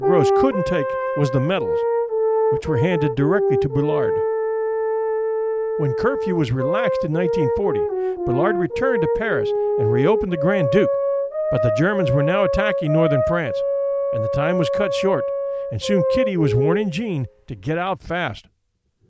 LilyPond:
\new Staff \with { instrumentName = "horn" } { \time 4/4 \tempo 4 = 114 g'4 c''2 ais'4 | a'4 ais'8 a'8 g'4 a'4~ | a'1~ | a'8 c''4 ais'4 gis'8 fis'8 f'8~ |
f'8 ais'4 gis'2 cis''8~ | cis''4. dis''4 cis''4.~ | cis''8 dis''4 cis''2~ cis''8~ | cis''2 c''4 gis'4 | }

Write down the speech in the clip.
Gros couldn't take was the medals, which were handed directly to Bullard. When curfew was relaxed in 1940, Bullard returned to Paris and reopened the Grand Duke, but the Germans were now attacking northern France, and the time was cut short, and soon Kitty was warning Gene to get out fast.